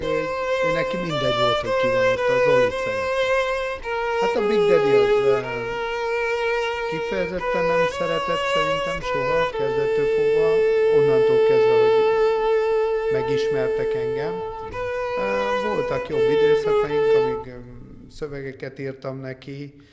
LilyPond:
\new Staff \with { instrumentName = "violin" } { \time 4/4 \tempo 4 = 110 c''2 d''4 c''4 | b'4 c''2 ais'4 | gis'2 ais'2~ | ais'4. b'4 cis''4.~ |
cis''8 b'4 a'2~ a'8~ | a'1~ | a'2. b'4~ | b'4. a'4 gis'8 a'4 | }